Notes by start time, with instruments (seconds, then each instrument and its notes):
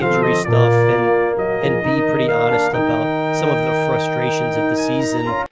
0.00 tuba F3, trombone C4, horn A4, trumpet F5
0.22 trumpet D#5
0.44 tuba A#2, trombone A#3, horn F4, trumpet D5
0.90 tuba A#3
1.36 tuba F#3, horn F#4, trumpet D#5
1.60 tuba F3, horn G#4
1.81 tuba D#3, trombone D#4, horn A#4
2.26 tuba A#3, trumpet F5
2.49 trombone D4
2.72 tuba D#3, trombone D#4, trumpet G5
4.53 tuba D#4
4.77 trumpet G#5
4.99 trumpet A#5
5.26 tuba C#4, trombone F4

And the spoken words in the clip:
injury stuff and and be pretty honest about some of the frustrations of the season.